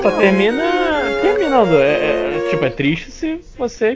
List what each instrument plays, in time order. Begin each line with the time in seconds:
0.00 cello G#3, horn C5, violin G#5
0.07 horn D#4
0.26 horn F4
0.48 cello D#4, horn F#4 A#4, violin F#5
0.72 horn C5
0.91 cello C#4, horn G#4 C#5, violin F5
1.19 cello B3
1.37 cello A#3, horn A#4, violin F#5
1.64 violin F5
1.84 cello A3, horn F4 C5, violin D#5
2.30 cello A#3, horn A#4, violin C#5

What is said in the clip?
só termina terminando. É, é- é, tipo, é triste se você